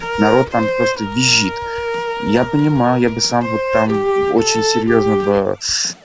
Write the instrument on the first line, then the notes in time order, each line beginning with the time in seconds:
violin
0.00 A#4
0.51 C5
0.96 A#4
3.41 C5
3.88 G4
4.37 A4
4.86 G4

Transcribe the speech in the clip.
народ там просто визжит. Я понимаю, я бы сам вот там очень серьезно бы